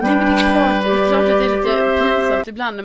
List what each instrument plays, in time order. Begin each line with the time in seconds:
0.00 bassoon G3, clarinet D4, oboe B4, flute G5
0.83 clarinet G4, flute D5
1.63 bassoon C4, oboe C5, flute E5